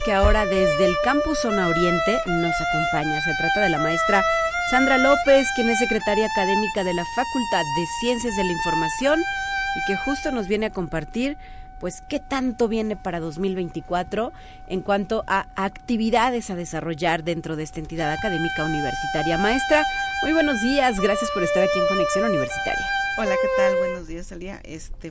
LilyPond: \new Staff \with { instrumentName = "violin" } { \time 4/4 \tempo 4 = 80 d''2 e''4 f''4 | g''4 e''4 f''4 g''4 | a''4 ais''2 a''4 | g''2 fis''2~ |
fis''1~ | fis''1 | g''1 | d''2 g''4 c''4 | }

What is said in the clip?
que ahora desde el campus Zona Oriente nos acompaña. Se trata de la maestra Sandra López, quien es secretaria académica de la Facultad de Ciencias de la Información y que justo nos viene a compartir pues qué tanto viene para 2024 en cuanto a actividades a desarrollar dentro de esta entidad académica universitaria. Maestra, muy buenos días, gracias por estar aquí en Conexión Universitaria. Hola, ¿qué tal? Buenos días, Alía. Este,